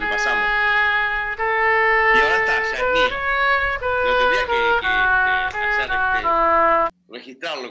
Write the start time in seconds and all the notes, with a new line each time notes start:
0.00 G#4
1.38 A4
2.77 B4
3.10 C#5
3.81 B4
4.47 A#4
4.82 F#4
5.52 G#4
5.87 F#4
6.22 E4